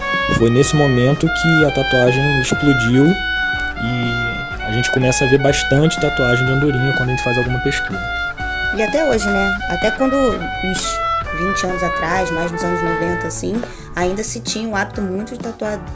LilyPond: \new Staff \with { instrumentName = "oboe" } { \time 4/4 \tempo 4 = 144 cis''4 dis''2 f''4 | g''4 gis''4 f''4 fis''4~ | fis''4 f''2 fis''4 | gis''4 fis''4 f''2 |
fis''4 gis''4 fis''4 f''4 | fis''4 gis''8 fis''8 f''4 fis''4 | dis''4 fis''4 e''4 d''4 | cis''4 b'4 a'2 | }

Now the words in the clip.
foi nesse momento que a tatuagem explodiu e a gente começa a ver bastante tatuagem de andorinha quando a gente faz alguma pesquisa. E até hoje, né? Até quando nos 20 anos atrás, mais nos anos 90, assim, ainda se tinha o hábito muito de tatuar